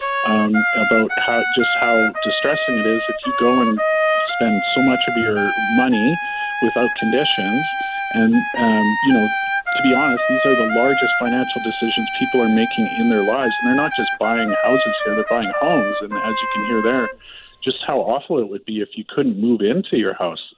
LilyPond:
\new Staff \with { instrumentName = "trumpet" } { \time 4/4 \tempo 4 = 112 cis''4 f''4 fis''4 f''4 | dis''2 cis''4 dis''4 | f''2 g''4 gis''4~ | gis''4 g''2~ g''8 gis''8 |
ais''4 g''4 f''4 dis''4 | f''4 g''2.~ | g''4 gis''4 g''8 f''8 dis''4 | d''8 dis''16 f''16 d''4 c''2 | }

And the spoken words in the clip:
um, about how just how distressing it is if you go and spend so much of your money without conditions, and um, you know. To be honest, these are the largest financial decisions people are making in their lives, and they're not just buying houses here; they're buying homes. And as you can hear there, just how awful it would be if you couldn't move into your house.